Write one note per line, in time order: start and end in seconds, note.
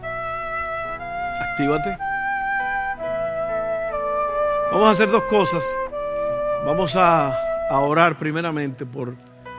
0.01 0.98 E5
0.98 1.97 F5
1.98 2.96 G5
2.97 3.91 E5
3.91 4.90 D5
4.90 5.88 C5
5.91 6.89 D5
6.89 7.87 E5